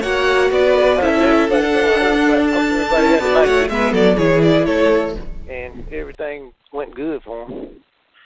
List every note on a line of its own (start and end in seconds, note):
0.00 0.50 A#3
0.00 0.99 F#4
0.00 0.49 C#5
0.00 0.51 F#5
0.50 0.99 B3
0.50 1.00 B4
0.50 1.01 D5
1.00 1.48 C#4
1.00 1.49 E4
1.00 3.19 A4
1.00 1.49 E5
1.48 2.94 D4
1.48 2.95 D4
1.48 2.46 F#5
2.46 3.43 A5
2.94 3.18 C#4
2.94 3.19 E4
3.18 3.42 B3
3.18 3.69 F#4
3.18 3.43 D5
3.43 3.69 A3
3.43 3.68 C#5
3.43 3.67 F#5
3.69 3.92 G#3
3.69 4.17 B3
3.69 3.92 B4
3.69 3.93 E5
3.92 4.17 F#3
3.92 4.16 A4
3.92 4.17 D5
4.16 4.66 E3
4.16 5.15 E4
4.16 4.65 G#4
4.16 4.41 C#5
4.42 4.65 D5
4.65 5.15 A3
4.65 5.14 A4
4.65 5.14 C#5